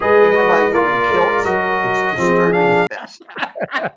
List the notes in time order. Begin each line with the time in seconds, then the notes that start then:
0.00 G#3 G#4 B4 D#5
0.34 F#4
0.72 A#3 F4 A#4 D5
1.09 G#3
1.44 F#3 F#4 D#5
2.16 F3 C4 G#4
2.52 D4 F5